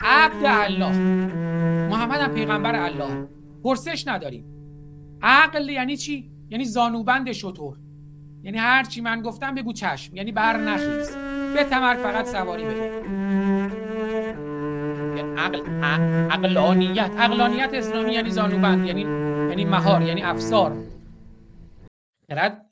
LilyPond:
\new Staff \with { instrumentName = "cello" } { \time 4/4 \tempo 4 = 92 a8 gis8 fis4 e4 d4~ | d8 cis8 d2.~ | d1~ | d1 |
d'4 cis'4 b4 a4 | g4 a4 d2 | e4 fis4 gis4 a4 | fis4 d4 e4 a,4 | }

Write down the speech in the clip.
عبد الله. محمد هم پیغمبر الله پرسش نداریم. عقل یعنی چی؟ یعنی زانوبند شطور. یعنی هر چی من گفتم بگو چشم یعنی بر نخیز. به تمرک فقط سواری بده. میگه عقل عقلانیت. عقلانیت اسلامی یعنی زانوبند یعنی یعنی مهار یعنی افسار. خرد